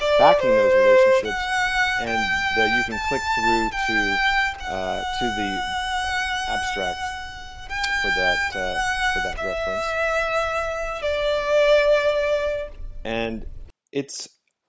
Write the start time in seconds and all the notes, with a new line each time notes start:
0.00 D5
0.39 C5
1.24 F#5
2.06 G5
2.91 A5
3.71 G5
4.59 F#5
7.68 G5
8.51 F#5
9.37 E5
11.02 D5